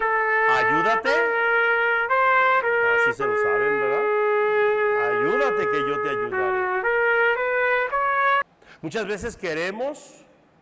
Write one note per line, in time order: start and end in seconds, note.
0.00 1.04 A4
1.05 2.09 A#4
2.09 2.61 C5
2.62 3.15 A#4
3.19 6.31 G#4
6.31 6.83 F#4
6.83 7.35 A#4
7.35 7.88 B4
7.91 8.42 C#5